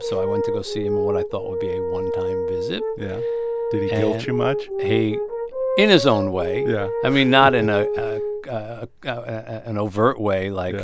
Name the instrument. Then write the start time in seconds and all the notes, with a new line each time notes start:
horn
0.00 A#4
0.65 G#4
1.29 A#4
2.76 A4
2.99 A#4
4.22 G#4
4.67 G4
5.07 G#4
5.29 A#4
5.51 C5
5.92 C#5
6.35 G#4
6.76 A#4
7.19 G#4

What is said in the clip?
So I went to go see him in what I thought would be a one-time visit. Yeah. Did he guilt you much? He, in his own way. Yeah. I mean, not in a, a, a, a, a an overt way, like Yeah.